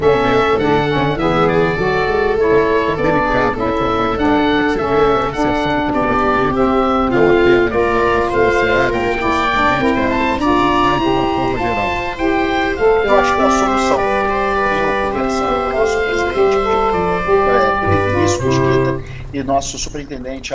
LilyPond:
<<
  \new Staff \with { instrumentName = "oboe" } { \time 4/4 \tempo 4 = 101 e''4 fis''4 e''8 d''4. | cis''4 d''4 e''4 fis''4 | e''4 fis''4 d''4 e''4 | f''4 d''4 f''4 g''4~ |
g''4 a''8 ais''2 a''8~ | a''8 g''4 f''4 e''4 d''8~ | d''4. e''4 f''4 e''8~ | e''8 d''2~ d''8 c''4 | }
  \new Staff \with { instrumentName = "viola" } { \time 4/4 a'2 gis'4 a'4~ | a'4. gis'8 a'2~ | a'2 g'2 | f'4 ais'4 c''4 ais'8 d''8~ |
d''8 ais'16 c''8. d''4 c''4.~ | c''2 d''4 c''8 b'8 | c''8 b'4 c''2~ c''8~ | c''2 b'4 g'4 | }
  \new Staff \with { instrumentName = "saxophone" } { \time 4/4 cis'4 d'8 cis'8 b4 fis'4 | e'4 d'4 e'4 d'4 | cis'4 d'2 c'4~ | c'4 f'2~ f'8 e'8 |
d'8 e'4 f'4 g'4 f'8~ | f'8 g'4 a'8 g'2~ | g'2. f'8 g'8 | a'4 g'4. f'8 e'4 | }
  \new Staff \with { instrumentName = "tuba" } { \time 4/4 a4 d4 e4 fis8 gis8 | a4 b4 cis'4 d'4 | a4 d'4 b4 c'4 | a4 ais4 a4 ais4~ |
ais8 c'4 d'4 e'4 f'8~ | f'8 e'4 a8 b8 c'4 g8~ | g4. c'8 b8 a4 g8~ | g8 f8 g4 g,4 c4 | }
>>